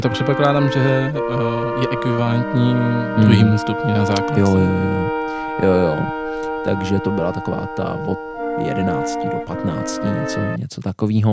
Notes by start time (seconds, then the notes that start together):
0.00 C4 D#4 G4 C5
0.58 A4
1.12 A#3 F4 A#4 D5
1.68 G#3
2.23 G3 D#4 D#5
3.36 A#3 F5
3.90 D4
4.47 D#3 D#4 G5
8.33 A#3 D4 F5
9.46 C4 D#4 D#5
10.03 A4